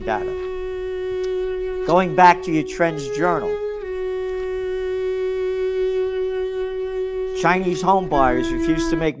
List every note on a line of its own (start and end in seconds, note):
0.00 2.86 F#4
2.86 3.81 G#4
3.82 8.10 F#4
8.12 9.06 E4